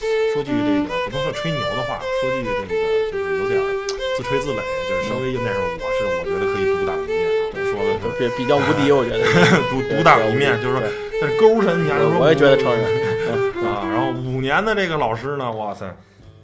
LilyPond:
\new Staff \with { instrumentName = "violin" } { \time 4/4 \tempo 4 = 135 a'4 d'4 b'8 c''8 d''4~ | d''8 c''4 b'8 a'4 g'4~ | g'4 c''8 b'8 c''2 | b'4 c''4 g'2 |
a'4 g'8 a'8 b'2~ | b'8 a'4 b'8 gis'2~ | gis'4 a'4 g'2 | a'2 g'8 f'8 e'4 | }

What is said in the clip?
说句这个不能说吹牛的话，说句这个就是有点儿自吹自擂，就是稍微有那什么，我是我觉得可以独当一面啊。我说的就是比比较无敌， 我觉得独独当一面，就是说对，但是勾神你还是说我我也觉得不承认，啊，然后五年的这个老师呢，哇塞，